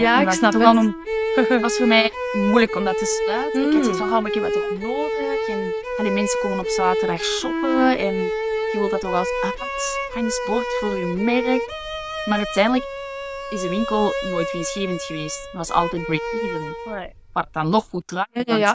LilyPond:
\new Staff \with { instrumentName = "violin" } { \time 4/4 \tempo 4 = 113 e'2 a'4 gis'4 | b'4 a'2 fis'4 | gis'4 a'2 b'4~ | b'8 a'4 gis'8 e'4 a'4~ |
a'4 b'4 cis''4 b'4~ | b'4 ais'4 dis''2 | cis''1~ | cis''4. b'8 ais'2 | }